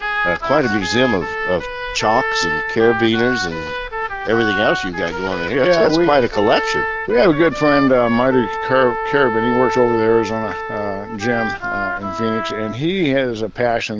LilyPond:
\new Staff \with { instrumentName = "oboe" } { \time 4/4 \tempo 4 = 150 gis'4 e'8 fis'8 gis'4 a'4 | b'4 a'2 g'8. fis'16~ | fis'8. b'4 a'8 g'8 fis'4~ fis'16~ | fis'16 gis'8 ais'8 b'8 cis''4 b'4 a'16~ |
a'4.~ a'16 b'8 cis''8 d''4 cis''16~ | cis''8. a'2.~ a'16~ | a'1 | g'4 f'4 e'2 | }